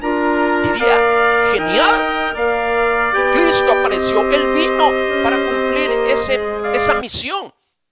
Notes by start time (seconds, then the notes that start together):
0.00 D4 F4 A#4 A#5
0.79 A#3 A#4 D5 F5
1.56 D#4 D#5 G5
2.34 A#3 D5 F5
3.12 B3 G4 G5
3.89 C4 C5 D#5
5.08 C#4
5.49 C4
5.86 A#3
6.26 G#3 G#4
6.62 D5 F5